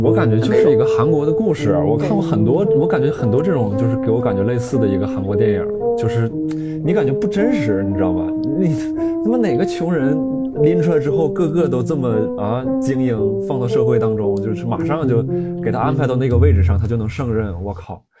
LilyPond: \new Staff \with { instrumentName = "tuba" } { \time 4/4 \tempo 4 = 114 a,4 a2 d4 | e4 a4 b4 c'4 | b4 c'4 gis4 ais4 | dis4 gis4 d'4 dis'4~ |
dis'4 e'4 f'4 c'4 | a4 g4 f4 b4 | c'4 g4 a4 g8 f8 | e8 c8 f4 c4 f,4 | }